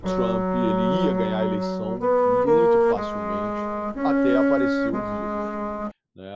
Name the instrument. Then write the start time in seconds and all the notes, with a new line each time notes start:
bassoon
0.04 F#3
1.99 B3
2.46 A#3
2.95 G#3
3.94 C#4
4.92 G#3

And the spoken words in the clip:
Trump ele ia ganhar a eleição muito facilmente até aparecer o vírus. Né?